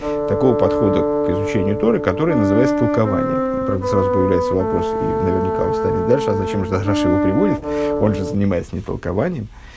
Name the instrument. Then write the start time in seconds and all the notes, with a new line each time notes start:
bassoon
0.00 D3
2.26 D4
3.02 C4
3.80 B3
4.58 A3
6.83 D4
7.61 D3